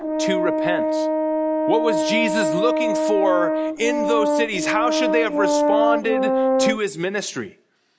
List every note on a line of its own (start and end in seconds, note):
0.00 3.75 D#4
3.75 4.50 D4
4.53 5.27 D#4
5.27 6.02 D4
6.02 6.77 C4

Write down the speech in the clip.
to repent? What was Jesus looking for in those cities? How should they have responded to his ministry?